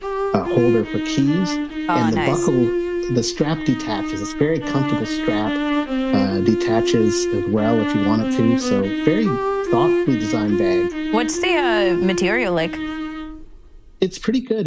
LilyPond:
\new Staff \with { instrumentName = "viola" } { \time 4/4 \tempo 4 = 143 g'4 f'4 dis'4 d'4 | dis'4 f'2. | dis'2. d'4 | dis'4 d'4 c'4 f'4~ |
f'2 d'4. c'8~ | c'8 b8 dis'4 g'4 f'4 | dis'4 f'4 dis'4 f'4~ | f'2 dis'2 | }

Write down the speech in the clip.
uh, holder for keys. Oh, and the nice. buckle the strap detaches. It's a very comfortable strap uh, detaches as well if you want it to. So very thoughtfully designed bag. What's the uh, material like? it's pretty good.